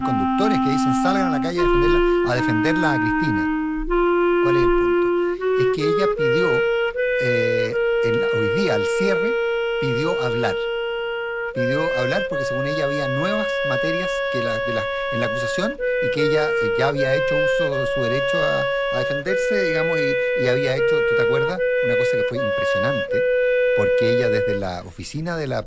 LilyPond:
\new Staff \with { instrumentName = "clarinet" } { \time 4/4 \tempo 4 = 78 c'2 f'4 dis'4~ | dis'4 f'2 fis'8 gis'8 | ais'4 b'4 ais'2~ | ais'2. c''4 |
cis''1~ | cis''8 b'8 ais'4 c''4 cis''4~ | cis''4 b'2 ais'4 | b'4 cis''4 b'2 | }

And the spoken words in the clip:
conductores que dicen salgan a la calle a defenderla, a defenderla a Cristina. ¿Cuál es el punto? Es que ella pidió, eh, en hoy día al cierre, pidió hablar. Pidió hablar porque según ella había nuevas materias que la, de la, en la acusación y que ella ya había hecho uso de su derecho a, defenderse, digamos, y, y había hecho, ¿tú te acuerdas? Una cosa que fue impresionante, porque ella desde la oficina de la